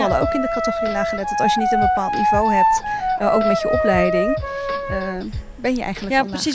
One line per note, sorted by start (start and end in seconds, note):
0.00 1.20 E5
1.20 1.58 G#5
1.58 1.98 F#5
2.00 2.40 G#5
2.40 2.80 A5
2.82 2.99 G#5
2.99 3.19 F#5
3.19 3.59 E5
3.59 4.39 D#5
4.40 5.20 C#5